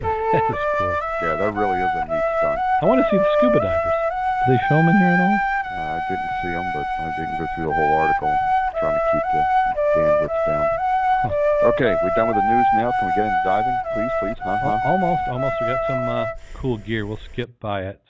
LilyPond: \new Staff \with { instrumentName = "flute" } { \time 4/4 \tempo 4 = 117 a'4 d''4 e''4 fis''4 | e''4 fis''8 e''8 d''4 e''4 | fis''4 g''2 fis''4~ | fis''2. g''4 |
fis''4 e''4 fis''4 d''4 | e''4 fis''4 d''4 e''4 | g''4 fis''2 e''4 | fis''2 e''2 | }